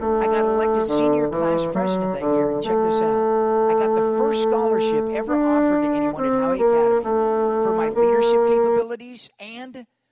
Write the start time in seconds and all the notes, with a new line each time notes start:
0.00 A3
0.87 D3
1.30 E3
1.73 F#3
2.19 D3
2.63 A3
5.26 D4
6.17 C4
6.57 A#3
7.03 A3
7.95 A#3